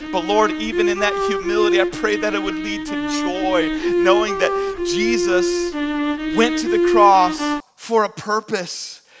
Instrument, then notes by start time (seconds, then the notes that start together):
viola
0.01 D#4
0.71 F4
0.95 G4
1.43 F4
1.92 D#4
2.86 D4
3.33 D#4
3.82 F4
4.26 G4
4.77 F4
5.72 D4
6.17 D#4
6.64 F4
7.13 D#4
7.37 D4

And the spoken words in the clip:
But Lord, even in that humility, I pray that it would lead to joy, knowing that Jesus went to the cross for a purpose